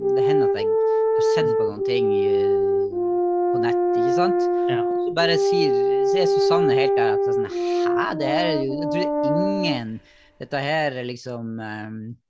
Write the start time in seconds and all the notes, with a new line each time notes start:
0.00 G4
0.56 A4
1.76 G4
2.91 F4
5.18 G4
7.49 F4
8.08 D#4
8.68 D4